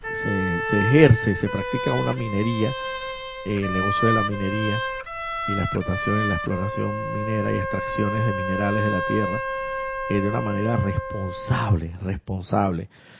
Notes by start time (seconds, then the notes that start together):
0.02 A4
1.45 B4
2.16 C5
3.61 D5
4.31 C5
5.05 E5
5.79 D5
6.49 C5